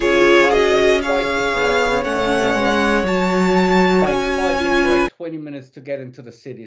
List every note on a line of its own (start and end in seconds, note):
0.00 1.53 C#4
0.00 0.49 F4
0.00 0.99 G#4
0.00 0.50 C#5
0.50 1.02 F#4
0.50 1.01 D#5
1.01 2.02 G#4
1.01 4.83 C#5
1.01 2.03 F5
1.53 2.04 B3
2.02 2.54 A3
2.02 3.04 C#4
2.02 3.05 F#5
2.54 3.03 G#3
3.03 4.05 F#3
3.03 4.58 F#4
3.03 4.06 A5
4.05 5.07 C#4
4.05 5.08 G#5
4.58 5.08 F4
4.83 5.08 B4